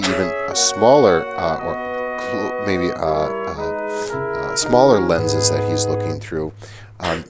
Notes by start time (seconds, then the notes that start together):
0.00 C#4 G#4 C#5 E5
0.51 A#3 F#4 F#5
1.58 B3 B4 D#5
3.02 G3 E4 A#4 C#5
3.54 G#3 D#4 G#4 B4
4.09 C#3 E4 A#4
4.60 D#3 D#4 G4
4.87 C#4
5.13 G#2 B3 D#4 G#4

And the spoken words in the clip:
even a smaller uh, or clo- maybe uh, uh, uh, smaller lenses that he's looking through. Um,